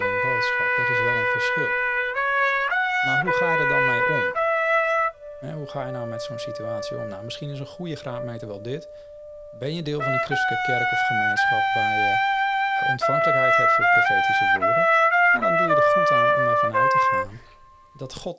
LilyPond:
\new Staff \with { instrumentName = "trumpet" } { \time 4/4 \tempo 4 = 111 b'1 | cis''4 fis''4 b'2 | e''4. d''2~ d''8~ | d''1~ |
d''2~ d''8 e''8 fis''4~ | fis''4 g''2. | e''4. f''8 g''4 e''4 | f''8 e''8 d''2 c''4 | }